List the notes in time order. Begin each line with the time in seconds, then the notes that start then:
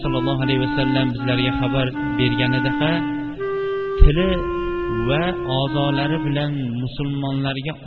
0.00 E4
0.37 D4
1.14 C#4
1.91 D4
3.36 G4
4.13 F4
5.62 D#4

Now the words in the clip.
sollallohu alayhi vasallam bizlarga xabar berganidaqa tili va a'zolari bilan musulmonlarga